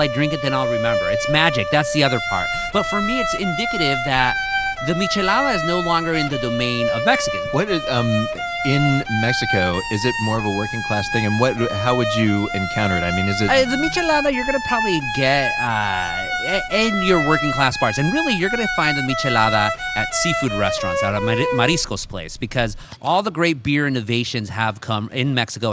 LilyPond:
\new Staff \with { instrumentName = "violin" } { \time 4/4 \tempo 4 = 88 d''2. f''4 | e''4 f''4 g''4 e''4~ | e''4 f''16 d''2 dis''8.~ | dis''16 f''4 g''4 ais''4 gis''8.~ |
gis''4 dis''4 f''2 | fis''8 gis''8 a''4 gis''4 fis''4~ | fis''8 e''4. gis''4 fis''4 | e''4 fis''8 e''8 dis''8 cis''8 b'4 | }